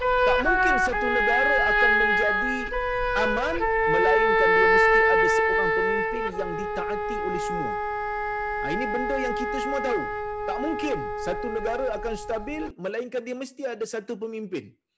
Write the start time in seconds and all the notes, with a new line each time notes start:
0.00 B4
0.43 F#4
0.90 G#4
2.71 B4
3.60 A4
6.32 G#4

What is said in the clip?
Tak mungkin satu negara akan menjadi aman melainkan dia mesti ada seorang pemimpin yang ditaati oleh semua. Ha, ini benda yang kita semua tahu tak mungkin satu negara akan stabil melainkan dia mesti ada satu pemimpin.